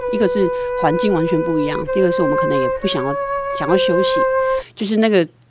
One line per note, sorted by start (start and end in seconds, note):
0.00 1.85 B4
1.86 2.79 C5
2.80 3.68 C#5
3.68 4.61 C5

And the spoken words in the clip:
一个是环境完全不一样，第二个是我们可能也不想要想要休息，就是那个。